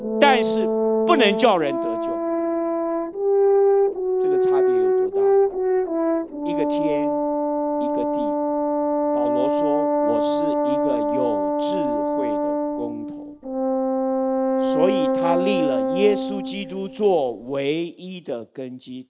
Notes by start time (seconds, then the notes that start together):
0.00 A3
1.54 E4
3.13 G4
3.94 F#4
5.11 G4
5.52 F#4
5.86 E4
6.31 D4
13.42 C4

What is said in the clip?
但是不能叫人得救。这个差别有多大？一个天，一个地。保罗说：“我是一个有智慧的工头，所以他立了耶稣基督做唯一的根基。